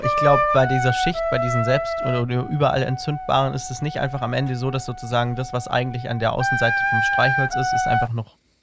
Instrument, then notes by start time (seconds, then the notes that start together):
flute
0.02 D5
0.56 F#5
1.12 E5
2.22 F#5
6.38 G5
7.50 F#5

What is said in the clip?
Ich glaube, bei dieser Schicht, bei diesen selbst oder, überall entzündbaren, ist es nicht einfach am Ende so, dass sozusagen das, was eigentlich an der Außenseite vom Streichholz ist, ist einfach noch